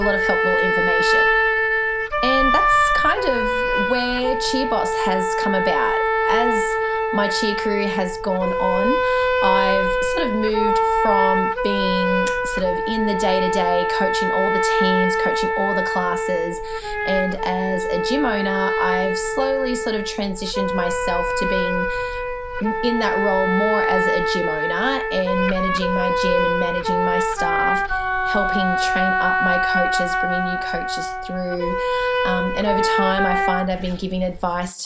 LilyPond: \new Staff \with { instrumentName = "oboe" } { \time 4/4 \tempo 4 = 57 a'2 d''4 b'4 | a'1 | b'2 a'4 b'4 | a'1 |
gis'8 a'2. b'8~ | b'4. a'2~ a'8 | b'16 cis''16 b'4 a'8 g'8 fis'4.~ | fis'2 b'4 a'8 g'8 | }